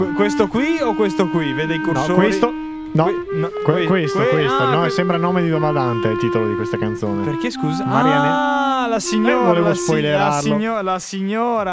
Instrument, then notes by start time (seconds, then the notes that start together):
clarinet
0.00 D4
0.51 D#4
2.99 F4
3.25 G4
3.50 G#4
4.01 G4
5.50 F4
7.01 E4
7.51 C4
9.03 F4